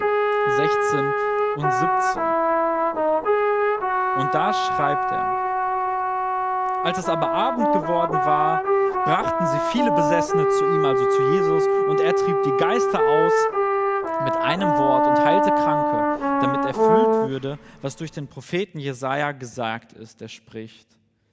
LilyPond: \new Staff \with { instrumentName = "trombone" } { \time 4/4 \tempo 4 = 111 gis'2. fis'4 | e'4. dis'8 gis'4 fis'4~ | fis'1~ | fis'4 e'4 d'8 e'8 fis'4 |
g'8 fis'8 e'4 d'4 g'4~ | g'1 | a'4 g'4 e'4 d'4~ | d'2 cis'4 a4 | }